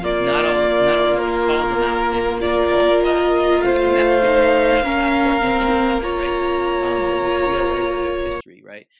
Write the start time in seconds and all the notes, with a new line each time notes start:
0.00 A#3 F4 D5
1.18 A#4
2.41 F4 A#4 D5
3.04 D#5
3.61 A3 C5 F5
4.21 D#4
4.80 A#3 C#4 A#4
5.41 C4
6.02 F4 C#5 A#5